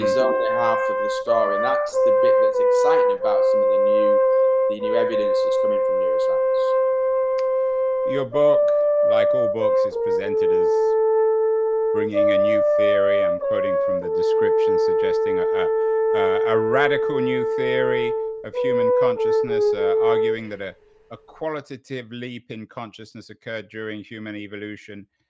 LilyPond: \new Staff \with { instrumentName = "horn" } { \time 4/4 \tempo 4 = 94 c''2 d''4 c''4 | b'4 c''2~ c''8 b'8 | c''1~ | c''4 d''2 c''8 ais'8 |
a'2. d''4~ | d''4 cis''4 a'2~ | a'1~ | a'4 b'4 a'8 gis'8 a'4 | }